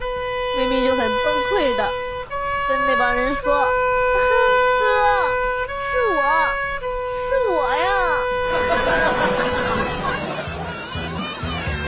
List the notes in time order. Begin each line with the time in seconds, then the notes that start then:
0.00 B4
2.30 C#5
3.43 B4
5.67 C#5
6.81 B4